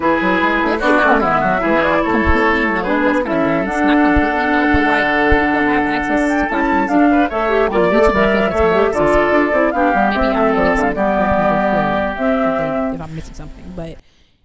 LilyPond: <<
  \new Staff \with { instrumentName = "flute" } { \time 4/4 \tempo 4 = 148 b'2 d''4 e''4~ | e''8 d''8 cis''2 b'4 | e''4 fis''2.~ | fis''2.~ fis''8 g''8 |
a''4 f''4 e''4 d''4 | e''2 d''2 | f''4 e''4 d''8 e''16 f''16 d''4~ | d''2 e''2 | }
  \new Staff \with { instrumentName = "oboe" } { \time 4/4 gis'2 fis'4 e'8 fis'8 | gis'4 a'2 gis'4 | a'1~ | a'1~ |
a'4. b'8 cis''4 d''4~ | d''4 cis''4 a'2 | g'4. a'4. g'4~ | g'1 | }
  \new Staff \with { instrumentName = "clarinet" } { \time 4/4 e'2 d'8 cis'8 b4 | e'2. d'4 | e'4 d'2.~ | d'1 |
e'4 d'4 a'8 g'8 f'8 g'16 a'16 | ais'4 a'8 g'8 f'4. e'8 | d'8 b8 c'2 b4~ | b2 c'2 | }
  \new Staff \with { instrumentName = "bassoon" } { \time 4/4 e8 fis8 gis8 a8 b8 a8 gis8 fis8 | e4 a2 b4 | cis'4 d'2. | d2. d'4 |
cis'4 d'4 a4 ais8 a8 | g4 a4 d4 d'8 c'8 | b8 g8 c'8 a8 f8 d8 g4~ | g2 c'2 | }
>>